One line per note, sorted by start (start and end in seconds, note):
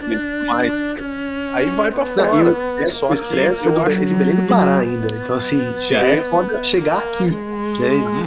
0.00 0.97 D4
0.99 1.91 C#4
1.91 2.88 B3
2.91 3.87 A#3
3.87 4.83 F#3
4.83 6.77 B3
6.77 7.26 A#3
7.30 8.25 G#3